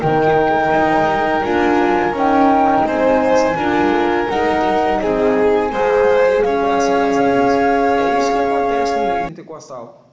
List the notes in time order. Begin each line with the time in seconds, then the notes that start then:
0.00 D#3 D#4 A#4 G5
0.71 D#4
1.43 D4 F4 G#5
2.12 C#4 D#4 G5
2.83 C4 C5 G#5
3.55 D4 F4 A#4
4.29 D#4 F#5
5.00 C4 G#4 G#5
5.71 G#3 G#4 C5
6.42 C#4 C#5 F5